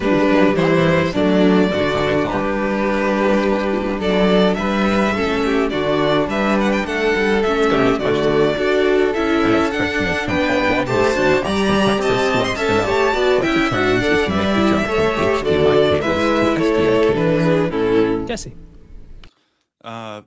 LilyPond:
<<
  \new Staff \with { instrumentName = "violin" } { \time 4/4 \tempo 4 = 105 b'4 c''4 d''2 | b'2. d''4 | e''2 d''4 e''8 fis''16 g''16 | fis''4 e''4 d''2 |
e''4 fis''4 g''4 a''4 | ais''4 a''8. c'''16 a''4. g''8 | fis''4 e''2 d''4 | e''4 cis''4 b'4 a'4 | }
  \new Staff \with { instrumentName = "violin" } { \time 4/4 d'4 e'4 d'4 fis'4 | g'2. a'4 | b'4 a'8 g'8 fis'4 b'4 | a'4. g'8 fis'4 a'4~ |
a'2 b'4 c''4 | d''4 dis''4 e''8 cis''8 d''8 e''8~ | e''8 d''4. cis''4 a'4 | b'4 a'4. gis'8 e'4 | }
  \new Staff \with { instrumentName = "viola" } { \time 4/4 g2 a4 d'4~ | d'1~ | d'4 cis'4 d'2~ | d'4 cis'4 a4 fis'4 |
e'4 d'2 g'8 fis'8 | g'2 a'8 g'8 fis'8 e'8 | fis'8 a'8 b'8 e'8 a'8 g'8 fis'4 | e'2 d'4 cis'4 | }
  \new Staff \with { instrumentName = "cello" } { \time 4/4 g8 fis8 e4 fis4 d4 | g2. fis4 | g4 a4 d4 g4 | a8 g8 a4 d4 d'4 |
cis'4 d'4 b4 a8 d'8 | g4 c'4 cis'8 a8 b8 cis'8 | d'4 g4 a4 d4 | gis4 a4 e4 a,4 | }
>>